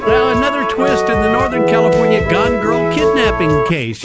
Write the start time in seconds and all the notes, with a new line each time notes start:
0.00 A3 E4 A4 C#5
0.77 F#3 F#4 D#5
1.49 E3 B3 G#4 E5
1.89 A4
2.23 G#3 E4 B4
2.61 E3 G#4
2.97 A3 A4 C#5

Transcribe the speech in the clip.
Well, another twist in the Northern California Gone Girl kidnapping case.